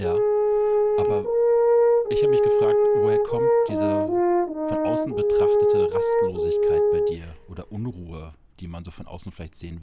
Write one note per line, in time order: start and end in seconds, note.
0.00 1.22 G#4
1.24 2.05 A#4
2.05 3.27 G#4
3.28 3.68 A#4
3.68 4.07 D#4
4.07 4.47 F4
4.47 5.08 D#4
5.09 5.91 G#4
5.91 6.32 A#4
6.34 7.16 G#4